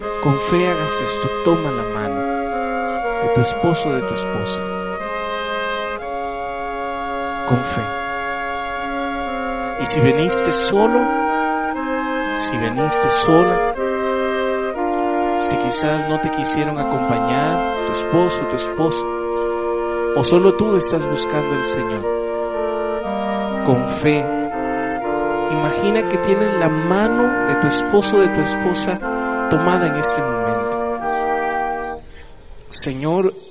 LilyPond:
<<
  \new Staff \with { instrumentName = "flute" } { \time 4/4 \tempo 4 = 60 dis''2 f''2 | dis''2 f''2~ | f''2~ f''8. g''4 gis''16~ | gis''8. g''8 f''8 dis''4 f''4 g''16~ |
g''8. f''4 dis''4 d''4~ d''16~ | d''4 c''4 d''4 dis''4 | f''2 c''4 ais'4~ | ais'4 c''4 d''4 g''4 | }
  \new Staff \with { instrumentName = "oboe" } { \time 4/4 c''2 cis''2~ | cis''4 c''4 cis''2~ | cis''2~ cis''16 c''8 ais'4 c''16~ | c''8. d''4 c''4 ais'4~ ais'16~ |
ais'8. c''2 ais'4~ ais'16~ | ais'4 c''4 ais'2~ | ais'8 a'8 ais'4 a'4 f'4 | g'4 f'2 g'4 | }
  \new Staff \with { instrumentName = "clarinet" } { \time 4/4 gis'2. ais'4~ | ais'4 gis'2.~ | gis'4.~ gis'16 ais'4 dis'4~ dis'16~ | dis'8. ais'8 gis'8 g'4 f'4 dis'16~ |
dis'8. c'4 f'2~ f'16~ | f'2. ais8 c'8 | d'8 dis'8 f'4. dis'8 d'4 | dis'4 c'4 ais2 | }
  \new Staff \with { instrumentName = "bassoon" } { \time 4/4 gis2 cis'8 c'8 ais8 gis8 | fis4 gis4 cis2~ | cis8. cis'8 c'8 ais8 c'8 cis'8 dis'8 c'16~ | c'16 gis8 ais4 c'4 d'4 dis'16~ |
dis'8. a2 ais4~ ais16~ | ais4 a4 ais8 a8 g4 | d8 c8 d8 dis8 f4 ais,4 | g4 a4 ais4 dis4 | }
>>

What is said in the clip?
con fe hagas esto, toma la mano de tu esposo o de tu esposa. Con fe. Y si veniste solo, si veniste sola, si quizás no te quisieron acompañar, tu esposo tu esposa, o solo tú estás buscando al Señor, con fe. Imagina que tienes la mano de tu esposo de tu esposa tomada en este momento. Señor,